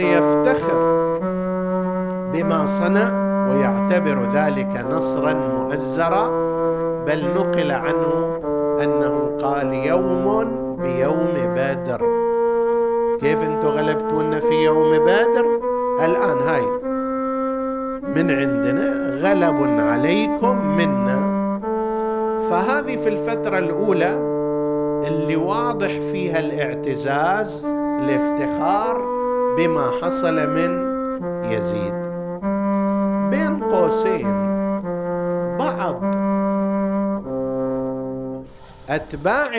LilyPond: \new Staff \with { instrumentName = "bassoon" } { \time 4/4 \tempo 4 = 50 d8 e8 fis4 g2 | c4 e4 f8 e8 d4 | c4 f4 ais4 a4 | ais4 b4 c'4 cis'4 |
d'4 g4 a4 d4~ | d2. d'4 | b4 c'4 f4 g4 | a8 g8 f4 g4 c4 | }